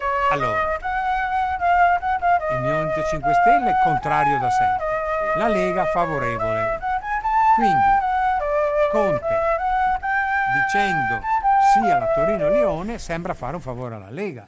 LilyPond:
\new Staff \with { instrumentName = "flute" } { \time 4/4 \tempo 4 = 150 cis''4 dis''4 fis''2 | f''4 fis''8 f''8 dis''2 | f''4 fis''4 gis''4 fis''4 | dis''2. cis''4 |
e''4 fis''8 gis''8 a''4 g''4 | fis''4 d''2 e''4 | fis''4 g''2. | a''8 g''4 f''8 e''4 d''4 | }